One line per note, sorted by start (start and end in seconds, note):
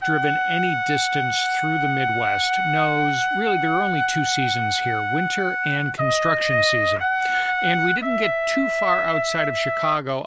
0.00 5.97 F#5
5.97 6.97 D#5
6.99 7.99 F#5
8.01 9.99 E5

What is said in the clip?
driven any distance through the Midwest knows really there are only two seasons here winter and construction season. And we didn't get too far outside of Chicago